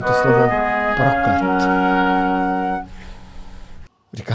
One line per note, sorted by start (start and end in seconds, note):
0.00 0.25 B3
0.00 0.96 B3
0.00 0.47 F#4
0.00 0.94 D#5
0.25 0.49 A#3
0.49 0.96 G#3
0.49 1.40 G#4
0.96 1.40 C#3
0.96 2.85 C#4
0.96 1.44 F5
1.40 2.82 F#3
1.40 2.82 A#4
1.40 2.87 F#5